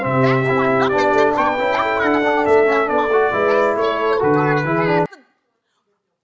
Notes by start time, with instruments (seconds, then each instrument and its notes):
0.00 tuba C3, trombone C4, trumpet E5
0.07 horn G4
0.48 tuba C4, trombone E4
0.88 tuba B3, trombone D4, trumpet D5
1.12 tuba A3
1.34 tuba B3, horn B4, trumpet G5
1.58 tuba C#4, trombone E4
1.81 horn A4
2.01 tuba D4, trumpet F#5
2.22 trombone D4
2.45 tuba A3, trumpet E5
2.66 trombone C#4
2.85 tuba B3, trombone D4, trumpet D5
3.09 tuba A3, trombone F#4
3.32 tuba G#3, trombone E4, horn B4
3.75 tuba A3, horn A4, trumpet C#5
4.19 tuba D3, trombone F#4, trumpet B4
4.64 tuba E3, trombone E4, horn G#4
4.86 trombone D4